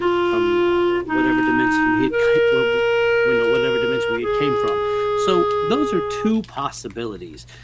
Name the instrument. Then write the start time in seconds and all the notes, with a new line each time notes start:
clarinet
0.00 F4
1.05 D#4
2.10 A#4
4.21 G#4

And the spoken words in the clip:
from uh, whatever dimension we had, well, you know, whatever dimension we had came from. So those are two possibilities